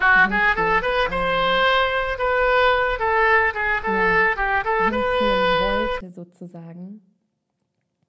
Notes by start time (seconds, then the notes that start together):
0.00 F#4
0.30 G#4
0.55 A4
0.82 B4
1.11 C5
2.18 B4
2.99 A4
3.54 G#4
3.83 A4
4.36 G4
4.64 A4
4.91 B4